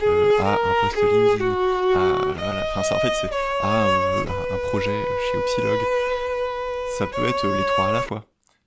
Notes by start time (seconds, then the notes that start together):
0.00 G#4
0.45 A#4
0.95 G#4
1.39 F#4
2.38 D#5
3.31 C#5
4.27 B4
7.12 C#5